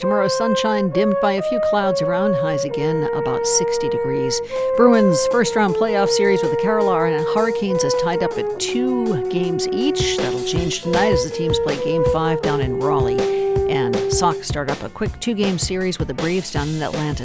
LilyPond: \new Staff \with { instrumentName = "horn" } { \time 4/4 \tempo 4 = 133 c''2 cis''4 dis''4 | cis''2 ais'2~ | ais'2 c''2 | ais'8 a'8 ais'2.~ |
ais'4 b'4 ais'8 gis'8 fis'4~ | fis'1 | b'4 ais'4 b'4 ais'8 gis'8 | g'1 | }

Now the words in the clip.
Tomorrow, sunshine dimmed by a few clouds around, highs again about 60 degrees. Bruins' first round playoff series with the Carolina Hurricanes is tied up at two games each. That'll change tonight as the teams play game five down in Raleigh. And Sox start up a quick two game series with the Braves down in Atlanta